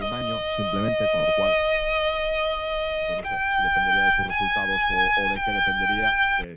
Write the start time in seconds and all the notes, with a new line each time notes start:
0.00 D#5
3.24 G5
4.29 G#5
5.36 G5